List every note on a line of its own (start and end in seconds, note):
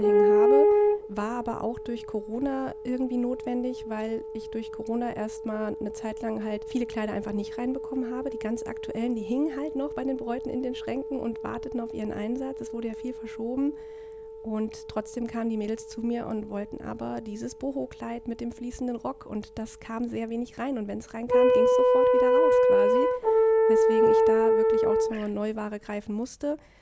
0.00 0.97 G#4
0.99 21.28 A4
21.28 23.22 B4
23.23 25.16 A4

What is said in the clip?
hängen habe, war aber auch durch Corona irgendwie notwendig, weil ich durch Corona erstmal eine Zeit lang halt viele Kleider einfach nicht reinbekommen habe. Die ganz aktuellen, die hingen halt noch bei den Bräuten in den Schränken und warteten auf ihren Einsatz. Es wurde ja viel verschoben. Und trotzdem kamen die Mädels zu mir und wollten aber dieses Boho-Kleid mit dem fließenden Rock. Und das kam sehr wenig rein. Und wenn es reinkam, ging es sofort wieder raus quasi. Weswegen ich da wirklich auch zur Neuware greifen musste.